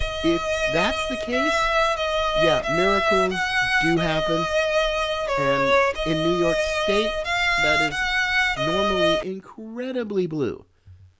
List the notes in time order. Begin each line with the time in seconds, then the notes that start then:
0.00 D#5
1.32 E5
1.96 D#5
2.63 E5
3.31 F#5
3.96 D#5
5.27 C#5
5.95 D#5
7.24 F5
7.90 F#5
8.56 D#5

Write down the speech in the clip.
if that's the case, yeah, miracles do happen. And in New York State, that is normally incredibly blue.